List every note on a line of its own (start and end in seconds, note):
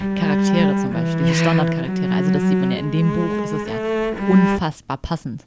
0.00 0.91 G3
0.91 1.84 E3
1.87 2.76 F#3
2.76 3.66 G#3
3.66 4.12 A3
4.18 4.59 G3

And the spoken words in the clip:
Charaktere zum Beispiel, diese Ja. Standardcharaktere, also das sieht man ja in dem Buch, ist es ja unfassbar passend.